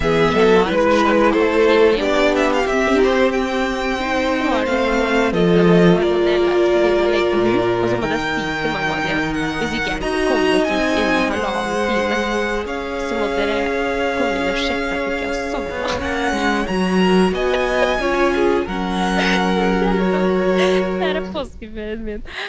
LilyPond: <<
  \new Staff \with { instrumentName = "violin" } { \time 4/4 \tempo 4 = 90 e''4 b'4 c''4 d''8 e''16 f''16 | e''8 c''8 g''2 f''4 | dis''4 d''2. | g''2 fis''4 ais''4 |
gis''4 fis''2 f''4~ | f''1 | fis''4 ais''4 gis''2 | fis''2 cis''2 | }
  \new Staff \with { instrumentName = "violin" } { \time 4/4 gis'8 a'8 b'4 a'4 g'4~ | g'2 c''2 | a'4 ais'2.~ | ais'2. dis''4~ |
dis''4 c''2 cis''4~ | cis''1~ | cis''4. ais'8 dis''4 cis''8 gis'8 | ais'1 | }
  \new Staff \with { instrumentName = "viola" } { \time 4/4 b4 e'2 d'4 | c'2 dis'4 c'4 | f'1 | dis'2. fis'4 |
dis'4 gis'2.~ | gis'1 | cis'4 fis'2 f'4 | cis'2 fis'2 | }
  \new Staff \with { instrumentName = "cello" } { \time 4/4 e8 fis8 gis4 a4 b4 | c'2. a4 | f4 ais2 ais,4 | dis2. dis'4 |
c'4 gis2 cis'4~ | cis'2.~ cis'8 b8 | ais8 gis8 fis4 b4 cis'4 | fis1 | }
>>